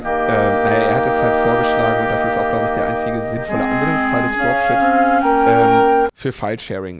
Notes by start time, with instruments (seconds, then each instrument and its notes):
0.00 bassoon D#3, clarinet A#3, oboe G4, flute D#5
3.47 bassoon G#3, clarinet C4, oboe G#4
4.34 clarinet C#4, bassoon C#4, flute F5
4.79 bassoon C4
5.20 bassoon A#3, oboe A#4, flute G5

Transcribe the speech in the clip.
ähm, naja, er hat es halt vorgeschlagen und das ist auch, glaube ich, der einzige sinnvolle Anwendungsfall des Dropships ähm, für File-Sharing.